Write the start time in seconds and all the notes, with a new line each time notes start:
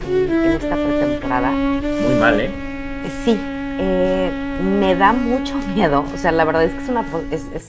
0.02 F#4
0.28 E4
0.60 D4
1.22 C#4
1.82 D4
2.43 C#4